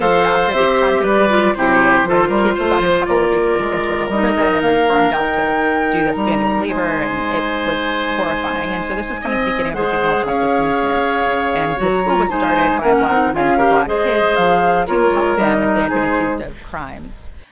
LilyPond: <<
  \new Staff \with { instrumentName = "flute" } { \time 4/4 \tempo 4 = 117 f''4 e''4 d''4 c''4~ | c''2 d''2 | dis''4 f''4 g''2 | ais''4 gis''2.~ |
gis''2. fis''4 | f''2. ais''4 | gis''4 fis''4 f''4 dis''4 | f''4 cis''4 dis''4 c''4 | }
  \new Staff \with { instrumentName = "oboe" } { \time 4/4 c''2 b'4 g'4 | a'8 ais'8 c''4 ais'2~ | ais'1~ | ais'4 c''2.~ |
c''2 dis''4 c''4 | cis''1 | c''4 ais'4 gis'8 ais'8 c''4~ | c''4 ais'2 gis'4 | }
  \new Staff \with { instrumentName = "clarinet" } { \time 4/4 a'4 g'4. f'8 e'4 | f'1 | dis'4. d'8 dis'2~ | dis'1~ |
dis'2. gis'4~ | gis'2. fis'8 f'8 | dis'4 cis'8 dis'8 f'8 g'8 gis'4~ | gis'4 f'4 dis'2 | }
  \new Staff \with { instrumentName = "bassoon" } { \time 4/4 f4 c'4 g4 c4 | f8 g8 a8 f8 ais4 gis4 | g8 dis8 ais4 dis2 | g4 gis2.~ |
gis2 c'4 gis4 | cis'2 cis4 fis4 | gis4 ais8 c'8 cis'4 gis4 | f4 ais8 gis8 g4 gis4 | }
>>